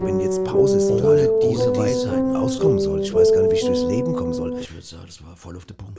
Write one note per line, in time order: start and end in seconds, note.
0.00 0.51 F#3
0.53 1.01 G3
1.01 1.53 A3
1.57 2.09 B3
2.09 2.59 C4
2.59 3.11 G3
3.12 3.61 A3
3.61 4.64 B3